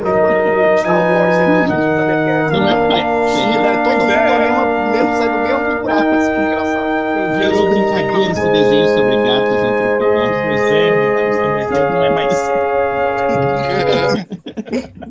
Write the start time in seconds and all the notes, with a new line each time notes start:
0.00 F#3 D#4 A#4 D#5
0.84 F3 B4 G#5
1.69 D#3 A#4 F#5
2.50 A#3 D4 F5
5.83 D#4 G5
7.49 G3 A#5
8.34 G#3 C5 G#5
10.00 G#4 D#5
11.69 C#4 C#5 F5
13.33 C#3
13.79 B4